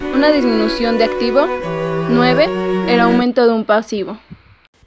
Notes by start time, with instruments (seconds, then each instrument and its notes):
0.00 cello B3, viola D4, violin F#4 B4
0.38 cello C#4, viola E4
0.80 cello D4, viola F#4, violin B4
1.18 cello B3
1.60 cello E3, viola G4, violin C#5
2.42 cello F#3, viola F#4, violin A#4
2.83 viola E4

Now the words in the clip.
Una disminución de activo. 9. El aumento de un pasivo.